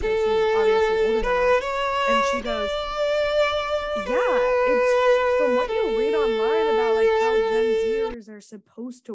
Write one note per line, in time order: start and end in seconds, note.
0.02 1.22 A4
1.22 1.60 B4
1.60 2.41 C#5
2.45 4.06 D5
4.06 5.68 B4
5.68 8.11 A4